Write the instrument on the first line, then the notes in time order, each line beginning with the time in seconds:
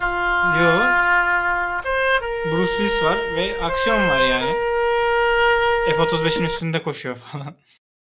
oboe
0.00 F4
1.84 C5
2.21 A#4
3.68 C5
4.40 A#4